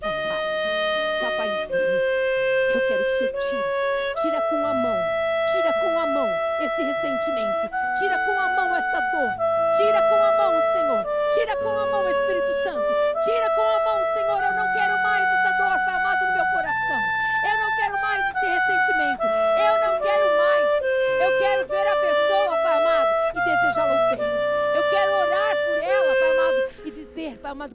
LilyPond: \new Staff \with { instrumentName = "clarinet" } { \time 4/4 \tempo 4 = 72 dis''2 c''2 | cis''4 e''2.~ | e''4~ e''16 fis''2 e''8.~ | e''4~ e''16 d''8 cis''4. d''8 e''16~ |
e''4~ e''16 fis''2~ fis''8. | a''4. g''8 fis''4 e''4 | d''4 c''4 d''4 e''4 | f''8 e''8 d''2 c''4 | }